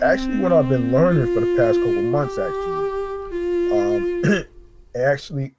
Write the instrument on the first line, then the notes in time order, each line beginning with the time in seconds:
viola
0.00 C4
1.10 F4
2.22 G4
3.30 F4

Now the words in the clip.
actually what I've been learning for the past couple months, actually. Um, actually